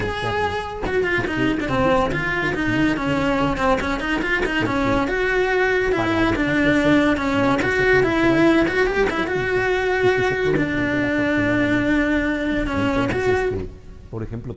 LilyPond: \new Staff \with { instrumentName = "cello" } { \time 4/4 \tempo 4 = 142 gis'2 fis'8 f'8 dis'8. d'16 | c'4 f'4 dis'4 cis'4~ | cis'8 c'8 cis'8 dis'8 f'8 dis'8 cis'4 | fis'2 e'4 d'4~ |
d'4 cis'4 fis'4 e'4~ | e'8 fis'8 g'8 e'8 fis'2~ | fis'4 d'2.~ | d'2 cis'4 fis'4 | }